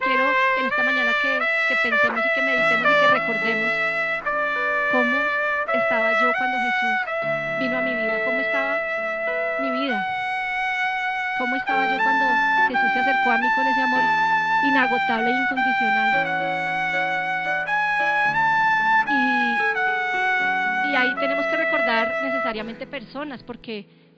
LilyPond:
\new Staff \with { instrumentName = "trumpet" } { \time 4/4 \tempo 4 = 85 c''4 d''4 e''8. d''16 e''4 | d''8 e''4. d''2 | e''4 fis''4 e''2~ | e''2 fis''2~ |
fis''8 g''8 a''4 g''4 a''4~ | a''4 g''8 fis''8 g''4 fis''4~ | fis''4 gis''4 a''4 gis''4 | fis''2 e''2 | }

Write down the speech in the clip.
quiero en esta mañana que, que pensemos y que meditemos y que recordemos cómo estaba yo cuando Jesús vino a mi vida, cómo estaba mi vida, cómo estaba yo cuando Jesús se acercó a mí con ese amor inagotable e incondicional. Ahí tenemos que recordar necesariamente personas, porque